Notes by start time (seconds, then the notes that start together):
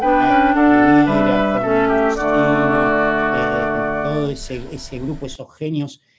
0.00 B3 D4 B4 G5
0.27 C#4
0.54 D4 A4 F#5
1.05 G3 B4 E5
1.62 A3 C#4 A4
1.88 G4
2.14 D3 A3 F#4 D5